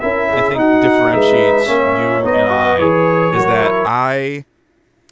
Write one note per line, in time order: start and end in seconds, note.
0.00 0.55 C#4
0.00 0.53 E4
0.00 0.29 A#4
0.00 0.56 E5
0.29 0.57 G#4
0.53 1.64 D#4
0.53 1.10 D#4
0.53 1.13 F#4
0.53 1.13 F#5
1.13 1.67 G#3
1.13 1.68 B4
1.13 2.24 E5
1.66 2.22 A#3
1.66 2.21 C#4
1.66 2.51 C#5
2.22 2.78 B3
2.22 2.49 D#4
2.22 2.78 D#5
2.49 2.77 F#4
2.49 3.35 B4
2.78 3.34 E3
2.78 3.34 G#4
2.78 3.87 C#5
3.34 3.87 F#3
3.34 3.61 F#4
3.34 3.87 A#4
3.61 3.87 E4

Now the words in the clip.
I think differentiates you and I is that I